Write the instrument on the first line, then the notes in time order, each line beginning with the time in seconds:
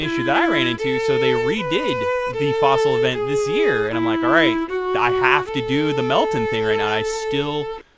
violin
0.03 E4
0.78 A4
1.56 B4
2.33 A4
3.13 G#4
3.91 E4
4.69 F#4
5.45 A4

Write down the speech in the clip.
issue that i ran into so they redid the fossil event this year and i'm like all right i have to do the meltan thing right now and i still